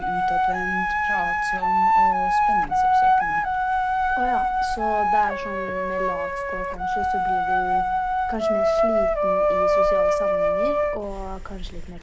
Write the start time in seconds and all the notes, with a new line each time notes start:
0.00 F#5
0.52 G#5
1.60 A5
2.12 G#5
2.68 F#5
3.20 G#5
3.44 F#5
4.77 G#5
5.29 C#5
6.77 F#5
8.37 E5
9.15 D5